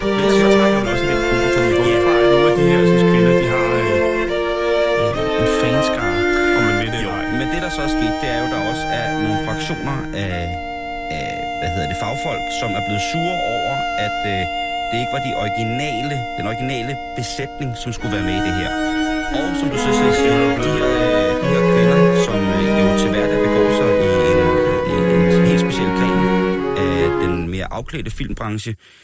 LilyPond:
<<
  \new Staff \with { instrumentName = "violin" } { \time 4/4 \tempo 4 = 70 d''4 f''4 d''4 c''4~ | c''4 d''4 dis''4 f''4 | g''1 | f''1~ |
f''1~ | f''4 fis''2 f''4 | dis''4 cis''4 dis''4 b'4~ | b'2 ais'4 gis'4 | }
  \new Staff \with { instrumentName = "violin" } { \time 4/4 ais'4 c''4. ais'8 a'4 | c''4 ais'4 a'4 ais'4~ | ais'1~ | ais'1~ |
ais'1~ | ais'2. gis'4 | fis'8 b'4. ais'4 gis'4 | fis'4 gis'4 fis'4. f'8 | }
  \new Staff \with { instrumentName = "viola" } { \time 4/4 g'4 f'2.~ | f'2 dis'4 f'4 | dis'1 | d'1~ |
d'1~ | d'4 dis'4. cis'8 b8 cis'8 | dis'4 gis'4 dis'2~ | dis'4 cis'2. | }
  \new Staff \with { instrumentName = "cello" } { \time 4/4 g4 a4 ais4 f4 | a4 ais4 c'4 d'4 | dis'2 dis2 | ais1~ |
ais1~ | ais4 dis'2 gis8 ais8 | b4 f4 g4 gis4 | dis4 f4 fis4 cis4 | }
>>